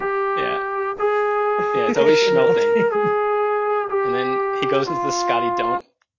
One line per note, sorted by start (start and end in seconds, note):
0.00 0.96 G4
0.99 1.94 G#4
1.94 2.91 A#4
2.91 3.88 G#4
3.89 4.86 G4
4.86 5.81 F4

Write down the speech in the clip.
Yeah. Yeah, it's always schmelting. And then he goes into the Scotty don't